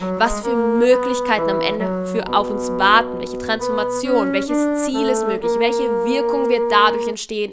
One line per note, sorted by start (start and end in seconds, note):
0.00 0.21 F#3
0.21 0.43 G#3
0.43 0.87 A#3
0.90 1.34 B3
1.35 1.77 E3
1.77 2.22 F#3
2.24 3.58 B2
3.58 4.02 B3
4.02 4.47 C#4
4.47 4.92 D4
4.93 5.37 A3
5.41 7.14 A#3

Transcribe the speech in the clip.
was für Möglichkeiten am Ende für, auf uns warten, welche Transformation, welches Ziel ist möglich, welche Wirkung wird dadurch entstehen